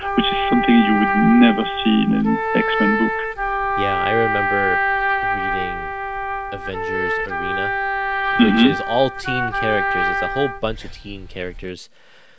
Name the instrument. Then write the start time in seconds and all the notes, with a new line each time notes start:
oboe
0.00 G4
2.24 A4
3.36 G4
6.72 A4
7.28 G4
9.23 F#4
9.51 G4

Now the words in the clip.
which is something you would never see in an X Men book. Yeah, I remember reading Avengers Arena, which Mhm. is all teen characters. It's a whole bunch of teen characters,